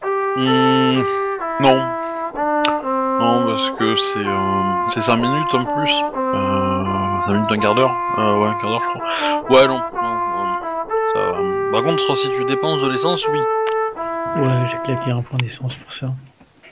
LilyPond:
\new Staff \with { instrumentName = "trombone" } { \time 4/4 \tempo 4 = 127 g'4 a'4 g'4 e'4~ | e'4 d'4 c'2 | g'4 f'4. e'8 f'4 | d'4 c'4. f'4 e'8 |
f'2. e'8 d'8 | e'4 f'4. e'8 a'4 | g'1 | a'4. e'2~ e'8 | }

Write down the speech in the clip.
Hmm, Non. Non, parce que c'est euh, c'est 5 minutes en plus. Euh, 5 minutes, un quart d'heure. Euh, ouais, un quart d'heure, je crois. Ouais, non. non euh, ça va. Par contre, si tu dépenses de l'essence, oui. Ouais, j'ai claqué un point d'essence pour ça.